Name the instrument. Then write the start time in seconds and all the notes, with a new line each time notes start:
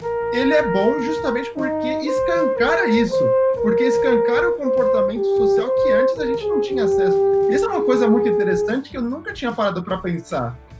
horn
0.01 A#4
1.55 D#4
2.05 C5
2.56 A#4
3.10 C5
3.56 A#4
4.62 C5
5.14 G4
5.64 C5
6.16 A#4
6.41 G#4
6.67 G4
7.68 G#4